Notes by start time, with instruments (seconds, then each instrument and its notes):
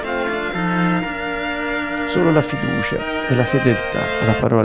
0.00 cello A3 C4, violin F5
0.07 trumpet F4
0.29 cello D4
0.53 cello F3 D#4, trumpet A4
1.00 cello A#3 D4, trumpet A#4
2.48 cello A#4, trumpet D5
2.98 cello D#4, trumpet D#5, violin G5
3.24 cello D4
3.46 cello C4 C5
3.70 cello A#3
3.93 cello A3, violin F5